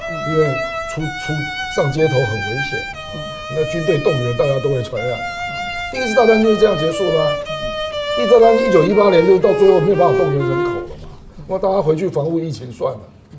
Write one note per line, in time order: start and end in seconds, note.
0.00 0.99 E5
0.99 1.97 F#5
1.97 2.93 G5
2.93 4.91 D#5
4.96 5.94 F5
5.94 6.43 G5
6.43 6.92 D#5
6.92 7.42 D5
7.45 7.92 D#5
7.92 8.39 D5
8.39 8.89 C5
8.89 9.39 A#4
9.41 9.91 G#4
9.93 10.38 G4
10.38 10.88 F4